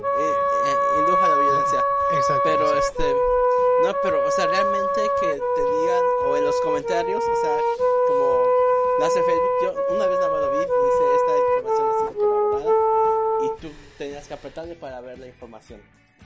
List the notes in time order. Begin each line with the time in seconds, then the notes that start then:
0.00 C#5
2.94 B4
3.89 C#5
5.36 B4
6.82 A#4
7.76 B4
9.72 C#5
10.66 B4
11.61 A4
12.12 G#4
12.61 A4